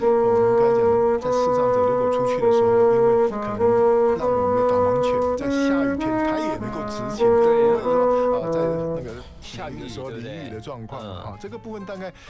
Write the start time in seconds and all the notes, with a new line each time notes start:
0.00 A#3
1.20 B3
2.39 A#3
3.29 G#3
3.57 A#3
4.18 B3
5.38 C#4
5.98 D#4
6.59 G#3
7.18 A#3
7.82 B3
8.40 E3